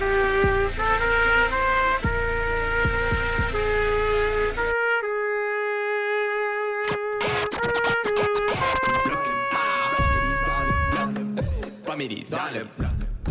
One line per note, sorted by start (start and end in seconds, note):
0.00 0.72 G4
0.77 0.99 A4
0.99 1.50 A#4
1.50 2.01 C5
2.02 3.53 A#4
3.53 4.54 G#4
4.56 5.02 A#4
5.02 7.54 G#4
7.57 8.04 A#4
8.04 8.54 G#4
8.60 9.10 C5
9.10 11.09 C#5